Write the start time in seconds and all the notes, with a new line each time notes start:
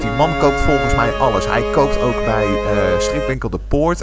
0.00 C#3 G#4 C#5 F5
1.10 G#3 D#5
2.23 C5